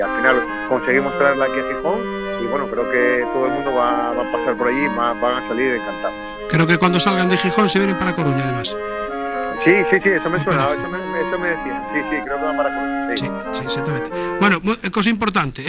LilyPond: <<
  \new Staff \with { instrumentName = "flute" } { \time 4/4 \tempo 4 = 132 c''2 f''4 dis''4 | d''2 dis''4 f''4 | g''4 gis''4 ais''4 gis''4~ | gis''2 dis''4 f''4 |
g''4 gis''4 f''4 dis''4 | f''4 g''4 gis''2 | ais''4 gis''4. fis''8 f''4~ | f''4 dis''4 cis''4 c''4 | }
  \new Staff \with { instrumentName = "oboe" } { \time 4/4 g'4 gis'8 ais'8 c''2 | b'2 c''4 ais'4~ | ais'4 c''4 cis''4 c''4~ | c''2. cis''4~ |
cis''4 dis''4 cis''4 c''4 | cis''2 dis''4 cis''4~ | cis''2 c''4 gis'4~ | gis'4 ais'8 c''8 f'8 g'8 a'4 | }
  \new Staff \with { instrumentName = "clarinet" } { \time 4/4 dis'2 gis'4 g'4~ | g'2. f'4 | dis'1~ | dis'2 gis'2 |
ais'4 dis'4 f'8 fis'8 gis'4~ | gis'4 ais'4 dis'4 f'4 | fis'8 f'8 dis'8 cis'8 dis'4 cis'4~ | cis'4. c'8 cis'8 dis'8 f'4 | }
  \new Staff \with { instrumentName = "bassoon" } { \time 4/4 c'8 ais8 gis4 g8 f8 c'4 | g2 c'8 d'8 dis'8 d'8 | dis'8 d'8 c'8 ais8 gis8 g8 gis4~ | gis2. cis'8 c'8 |
ais4 c'4 cis'4 gis4 | cis'8 c'8 ais4 gis4 cis'4 | fis4 gis2 cis4 | cis'4 g8 a8 ais4 f4 | }
>>